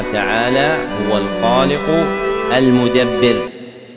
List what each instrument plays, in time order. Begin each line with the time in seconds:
0.00 cello B3, viola D4, violin F#4 B4
0.88 cello G3, violin B4 D5
1.31 cello F#3
1.72 cello G3, viola G4, violin E5
2.18 cello A3
2.59 cello B3, viola F#4, violin D5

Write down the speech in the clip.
تعالى هو الخالق المدبر